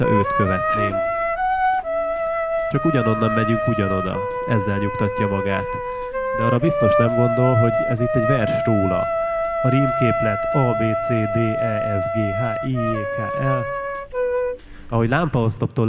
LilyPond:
\new Staff \with { instrumentName = "flute" } { \time 4/4 \tempo 4 = 132 b'8 cis''8 dis''4 e''4 fis''4 | e''2 dis''2~ | dis''4 b'2.~ | b'4. c''4 d''4 e''8~ |
e''4. dis''4 e''4.~ | e''1~ | e''1 | dis''8 cis''2~ cis''8 b'4 | }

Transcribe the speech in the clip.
a őt követném. Csak ugyanonnan megyünk ugyanoda, ezzel nyugtatja magát. De arra biztos nem gondol, hogy ez itt egy vers róla. A rímképlet A, B, C, D, E, F, G, H, I, J, K, L. Ahogy lámpaosztoptól